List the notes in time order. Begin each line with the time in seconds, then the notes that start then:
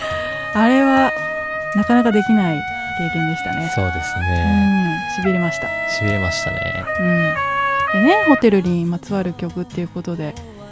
0.00 D#5
2.10 F#5
4.21 G#5
5.24 E5
6.86 D#5
7.35 C#5
7.87 D#5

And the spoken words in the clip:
あれはなかなかできない経験でしたね。そうですうねんしびれました、しびれましたね。うん、でねホテルにまつわる曲っていうことで、